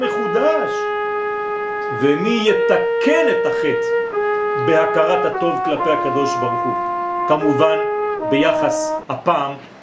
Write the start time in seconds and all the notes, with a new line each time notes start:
0.01 G#4
2.47 A#4
4.12 G#4
5.32 F#4
5.78 F4
7.40 G#4
8.19 D#4